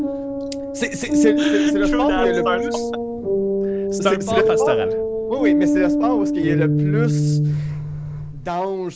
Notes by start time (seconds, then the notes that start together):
0.00 C#4
1.08 D4
2.15 A#3
3.23 G3
4.31 A3
5.37 D4
6.42 D3